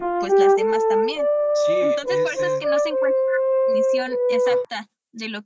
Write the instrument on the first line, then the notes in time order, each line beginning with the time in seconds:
horn
0.00 F4
0.28 G4
0.57 A4
1.16 D5
2.04 B4
2.35 C5
2.61 D5
2.90 C5
4.08 B4